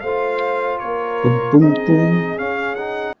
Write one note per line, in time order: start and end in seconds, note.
0.00 0.80 A3
0.00 0.81 C5
0.00 0.78 F5
0.06 1.60 F4
0.78 1.60 A#3
0.78 1.58 A#4
0.78 1.56 C#5
1.58 2.37 C4
1.58 2.37 D#4
1.58 3.13 G#4
1.58 2.38 D#5
2.37 2.76 C#4
2.37 3.13 C#4
2.37 2.75 F5
2.75 3.13 D#4
2.75 3.13 F#5